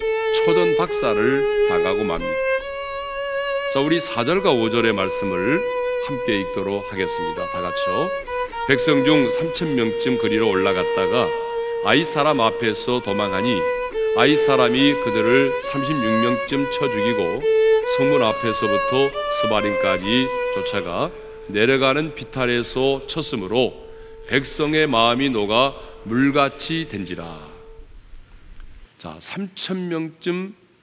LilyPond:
\new Staff \with { instrumentName = "violin" } { \time 4/4 \tempo 4 = 69 a'4 gis'4. c''8 cis''4~ | cis''4 b'2. | ais'8 cis''4 b'16 ais'16 b'4 ais'4~ | ais'2. b'4 |
a'4 b'4 cis''4 b'4 | a'8 b'8 cis''4 d''8 c''8 b'4 | a'1~ | a'1 | }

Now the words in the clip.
초전 박사를 당하고 맙니다. 자, 우리 4절과 5절의 말씀을 함께 읽도록 하겠습니다. 다 같이요. 백성 중 3천 명쯤 거리로 올라갔다가 아이 사람 앞에서 도망하니 아이 사람이 그들을 36명쯤 쳐 죽이고 성문 앞에서부터 스바린까지 쫓아가 내려가는 비탈에서 쳤으므로 백성의 마음이 녹아 물같이 된지라. 자, 3천 명쯤